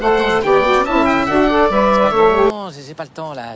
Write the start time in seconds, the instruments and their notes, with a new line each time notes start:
0.00 bassoon A3, saxophone A4, viola C5, oboe F#5
0.42 bassoon B3, saxophone G4, viola D5, oboe G5
0.63 saxophone F#4
0.85 bassoon C#4, saxophone E4, viola E5, oboe A5
1.05 oboe G5
1.26 bassoon D4, saxophone F#4, oboe F#5
1.48 saxophone A4, viola D5
1.70 bassoon G3, saxophone B4, oboe E5
2.11 bassoon A3, saxophone A4, viola C#5
2.33 saxophone G4